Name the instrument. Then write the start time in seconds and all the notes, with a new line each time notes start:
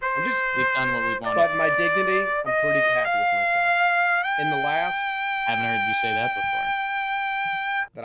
trumpet
0.01 C5
1.23 D5
2.45 D#5
3.04 F5
4.23 G5